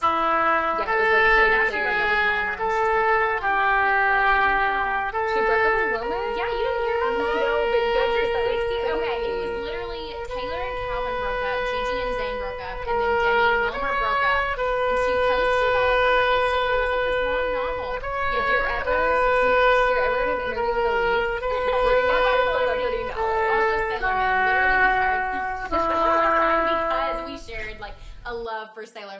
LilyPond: \new Staff \with { instrumentName = "oboe" } { \time 4/4 \tempo 4 = 70 e'4 a'4 gis'4 a'4 | g'2 a'4 ais'4~ | ais'1 | b'2. ais'4 |
cis''4 b'2.~ | b'4 cis''4 b'2 | ais'4 b'2 a'4 | fis'2 e'2 | }